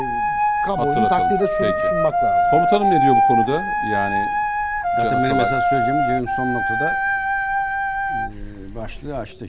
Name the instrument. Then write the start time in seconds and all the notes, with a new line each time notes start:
flute
0.00 G#5
0.72 F#5
1.40 D#5
2.09 F5
2.79 G5
3.45 G#5
4.82 F5
6.25 G5